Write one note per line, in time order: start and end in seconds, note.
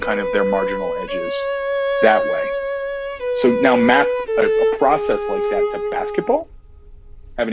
0.00 1.07 B4
1.07 3.19 C#5
3.19 4.26 B4
4.26 4.79 A4
4.79 6.39 G#4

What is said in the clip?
kind of their marginal edges that way. So now map a, a process like that to basketball. Haven't